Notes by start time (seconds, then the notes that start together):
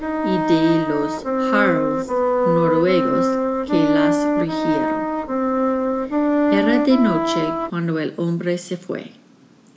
0.00 D#4
1.24 C4
2.07 B3
2.85 C4
3.67 D4
4.46 D#4
5.27 C4
6.09 D4
6.88 E4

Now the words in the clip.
y de los jarls noruegos que las rigieron. Era de noche cuando el hombre se fue.